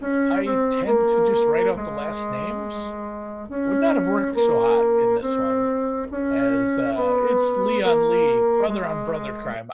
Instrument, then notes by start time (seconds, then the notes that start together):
bassoon
0.00 C#4
0.45 C4
0.85 A#3
1.75 G#3
3.48 C#4
4.34 A#3
5.20 C4
6.11 C#4
6.95 B3
7.83 A#3
8.67 G#3